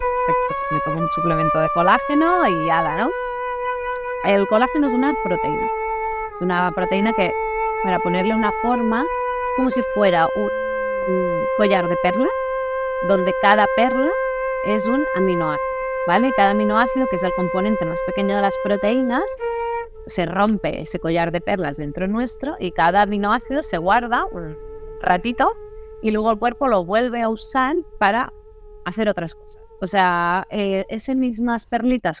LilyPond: \new Staff \with { instrumentName = "flute" } { \time 4/4 \tempo 4 = 62 b'8 cis''8 d''4 cis''4 b'4~ | b'4 a'4. gis'8 a'4~ | a'4 b'4 c''2~ | c''1~ |
c''1 | ais'8 a'2.~ a'8~ | a'1~ | a'1 | }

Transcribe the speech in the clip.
perfecto, pues me tomo un suplemento de colágeno y ala, ¿no? El colágeno es una proteína. Es una proteína que, para ponerle una forma, es como si fuera un collar de perlas, donde cada perla es un aminoácido, ¿vale? Cada aminoácido, que es el componente más pequeño de las proteínas, se rompe ese collar de perlas dentro nuestro y cada aminoácido se guarda un ratito y luego el cuerpo lo vuelve a usar para hacer otras cosas. O sea, eh, esas mismas perlitas